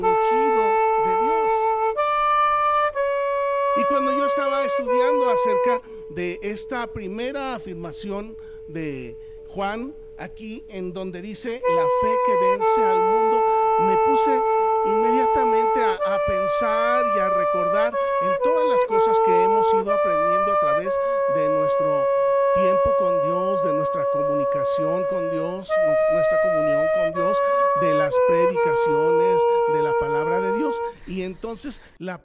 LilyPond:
\new Staff \with { instrumentName = "saxophone" } { \time 4/4 \tempo 4 = 62 a'2 d''4 cis''4~ | cis''4 b'4 a'2~ | a'1 | b'4 a'2.~ |
a'8 d''2 cis''8 b'8 a'8~ | a'8 d''4 cis''2~ cis''8~ | cis''2~ cis''8 dis''4. | cis''4 b'8 ais'2~ ais'8 | }